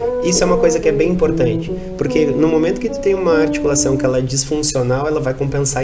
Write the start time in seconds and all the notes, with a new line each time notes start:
0.00 B3
0.44 A#3
0.81 G#3
1.01 F#3
1.24 E3
1.67 F#3
2.05 B3
2.86 C#4
3.30 D4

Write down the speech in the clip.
isso é uma coisa que é bem importante. Porque no momento que tu tem uma articulação que ela é disfuncional, ela vai compensar